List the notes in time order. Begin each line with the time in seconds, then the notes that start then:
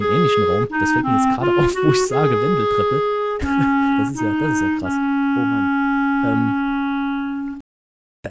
0.00 G#4
0.70 D#4
1.02 C4
1.39 F4
1.72 F#4
2.08 G#4
3.41 C#4
4.14 D#4
4.81 C#4